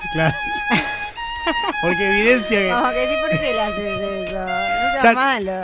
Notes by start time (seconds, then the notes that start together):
0.00 G#5
1.15 A#5
1.71 G#5
2.25 D#5
4.47 F5